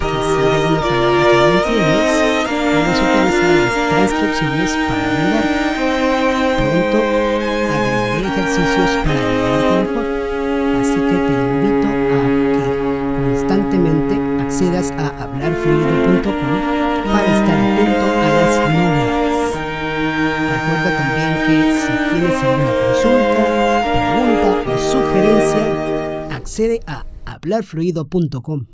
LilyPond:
<<
  \new Staff \with { instrumentName = "violin" } { \time 4/4 \tempo 4 = 73 dis''4 d''4 dis''4 f''4~ | f''4 g''2.~ | g''4 gis''4 g''4 dis''4 | f''1~ |
f''1~ | f''8. dis''8 f''2~ f''8 g''16~ | g''1 | f''2 dis''2 | }
  \new Staff \with { instrumentName = "violin" } { \time 4/4 ais'2~ ais'8 a'8 ais'4~ | ais'2. c''4~ | c''2 ais'4 gis'4~ | gis'1~ |
gis'2~ gis'8. f'4 ais'16~ | ais'4.~ ais'16 c''4 ais'4~ ais'16~ | ais'2. c''4~ | c''4 ais'8 gis'8 g'2 | }
  \new Staff \with { instrumentName = "viola" } { \time 4/4 g'4 f'4 dis'4 d'8 dis'8 | f'8 d'8 dis'2.~ | dis'2 cis'4 dis'4 | cis'1~ |
cis'2~ cis'8. f'8 c'8 d'16~ | d'8. dis'2 d'4 dis'16~ | dis'1~ | dis'4 d'4 ais2 | }
  \new Staff \with { instrumentName = "cello" } { \time 4/4 dis4 ais4 c'4 ais8 c'8 | d'8 ais8 dis'4 d'4 c'4 | gis2 ais4 c'4 | cis'2 cis2~ |
cis2~ cis8. a4 ais16~ | ais8. g4 gis4 ais4 dis16~ | dis2 dis'8 d'8 c'8 ais8 | gis4 ais4 dis2 | }
>>